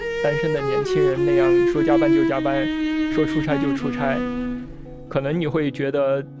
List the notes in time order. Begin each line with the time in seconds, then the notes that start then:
0.00 A#4
0.58 G#4
0.84 F#4
1.16 F4
1.76 E4
2.32 D#4
3.48 C#4
3.80 B3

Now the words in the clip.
单身的年轻人那样说加班就加班，说出差就出差。可能你会觉得，